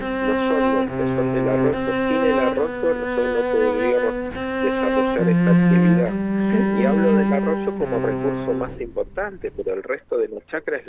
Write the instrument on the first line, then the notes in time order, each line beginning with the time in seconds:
cello
0.00 C4
0.87 C3
1.72 C4
2.56 B3
4.35 C4
5.18 F3
6.08 G3
7.80 C3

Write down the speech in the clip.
no son nuestros, son del arroyo. Sin el arroyo nosotros no podríamos desarrollar esta actividad. Y hablo del arroyo como recurso más importante, pero el resto de los chacras es